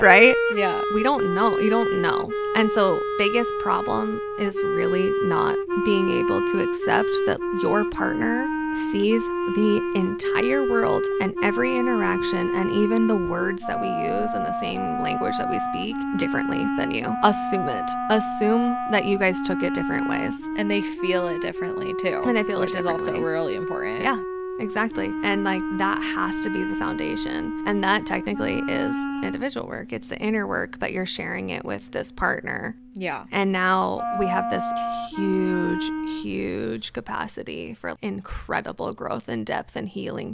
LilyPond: \new Staff \with { instrumentName = "clarinet" } { \time 4/4 \tempo 4 = 53 ais'8 gis'8 g'4 gis'2 | g'4 f'4 g'8 f'8 dis'4 | f'4 g'4 f'2 | ais4 b4 cis'4 b4~ |
b4 cis'4 dis'8 f'8 fis'4~ | fis'2 dis'2~ | dis'4 cis'4 b2~ | b2 ais4 dis'4 | }